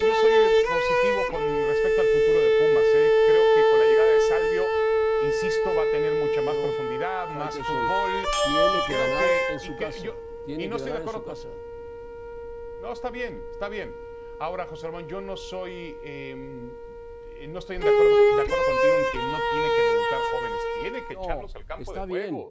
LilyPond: \new Staff \with { instrumentName = "violin" } { \time 4/4 \tempo 4 = 91 a'4 b'4 a'2~ | a'1~ | a'2.~ a'8 ais'8~ | ais'8 d''4 c''4 ais'4.~ |
ais'1~ | ais'1~ | ais'2. gis'4 | c''4 ais'2. | }